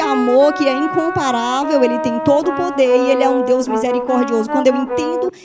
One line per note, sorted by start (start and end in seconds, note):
0.00 0.39 G#4
0.40 1.61 F#4
1.61 2.43 D#4
2.43 2.84 C#4
2.85 3.66 B3
3.67 3.84 A3
3.84 4.05 B3
4.08 4.47 C#4
4.47 4.66 D4
4.66 4.86 C#4
4.88 5.29 B3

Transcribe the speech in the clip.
amor que é incomparável, ele tem todo o poder e ele é um Deus misericordioso. Quando eu entendo